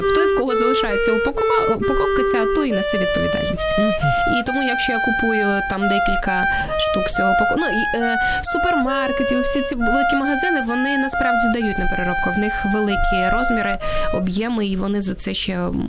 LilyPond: \new Staff \with { instrumentName = "clarinet" } { \time 4/4 \tempo 4 = 135 g'4 a'4 ais'4 a'4 | g'2 d''2 | dis''4 f''4 g''2~ | g''4 f''4 g''4 dis''4 |
f''4 gis''4 fis''4 f''4 | cis''2 f''4 g''4 | gis''4 f''4 g''2~ | g''4 f''2 dis''4 | }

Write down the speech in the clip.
В той, в кого залишається упакова, упаковка, ця то і несе відповідальність. Uh-huh. І тому, якщо я купую там декілька штук цього упаковки, ну, і, е, супермаркетів, всі ці великі магазини, вони насправді здають на переробку. В них великі розміри, об'єми, і вони за це ще